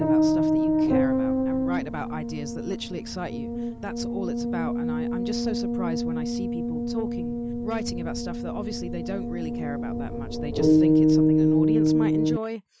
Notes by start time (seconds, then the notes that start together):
0.00 D#4
0.89 C4
1.77 A#3
10.59 D#3